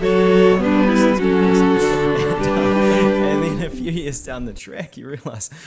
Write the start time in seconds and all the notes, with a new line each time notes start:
0.00 F#3 F#4 A4 C#5
0.57 G3 B3 D4 B4
0.87 E4
1.16 F#3 C#4 F#4 A4
1.79 D3 D4
2.37 G3 G4 B4